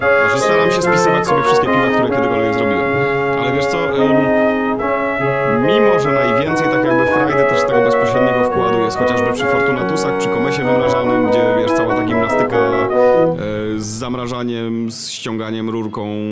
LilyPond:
<<
  \new Staff \with { instrumentName = "trumpet" } { \time 4/4 \tempo 4 = 144 f''4 dis''4 f''8 dis''8 cis''4 | dis''4 f''2.~ | f''4. dis''2 e''8~ | e''4. dis''4 e''4 fis''8~ |
fis''8 gis''4 e''4 fis''8 e''8 dis''8~ | dis''8 cis''4 dis''4 f''4 fis''8~ | fis''1 | gis''8 fis''8 e''4 fis''8 e''8 dis''4 | }
  \new Staff \with { instrumentName = "horn" } { \time 4/4 cis''4 c''2 ais'4 | gis'1~ | gis'1~ | gis'8 cis''4 c''4 cis''4 b'8~ |
b'4. cis''2~ cis''8 | b'8 ais'4 b'8 ais'8 gis'4 ais'8~ | ais'4. b'2~ b'8~ | b'4 ais'8 gis'8 fis'2 | }
  \new Staff \with { instrumentName = "trombone" } { \time 4/4 gis'2 a'4 f'8 fis'8 | f'8 dis'8 cis'2.~ | cis'4. dis'2 cis'8~ | cis'8 gis'2. fis'8~ |
fis'8 e'8 fis'8 gis'4 fis'4.~ | fis'2~ fis'8 cis'4.~ | cis'4. dis'8 e'8 fis'8 dis'4 | e'8 fis'8 e'8 dis'8 cis'4 b4 | }
  \new Staff \with { instrumentName = "tuba" } { \time 4/4 cis'4 gis8 fis8 f4 ais4 | c'4 cis'2 cis4~ | cis8 cis'4 c'2 cis'8~ | cis'8 cis4 gis4 cis'4 dis'8~ |
dis'8 e'8 dis'8 cis'8 b8 ais4 b8~ | b8 fis4 b4 cis'4 fis8~ | fis4. b8 cis'8 dis'8 b4 | e'8 dis'8 cis'8 b8 ais4 b8 e8 | }
>>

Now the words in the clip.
y, staram się spisywać sobie wszystkie piwa, które kiedykolwiek zrobiłem. Ale wiesz co, ym, mimo że najwięcej tak jakby frajdy też z tego bezpośredniego wkładu jest chociażby przy Fortunatusach, przy komesie wymrażanym, gdzie wiesz, cała ta gimnastyka y, z zamrażaniem, z ściąganiem rurką